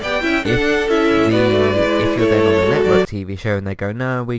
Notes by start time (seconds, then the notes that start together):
0.00 B3 G4 D5 G5
0.22 C#4 E4 E5
0.43 D4 A4 F#5
0.88 C#4 E4 E5
1.30 B3 F#4 B4 D5
1.51 A3
1.74 G#3 E4
2.17 A3 A4 C#5
2.62 G#3 F#4
2.84 F#3 D5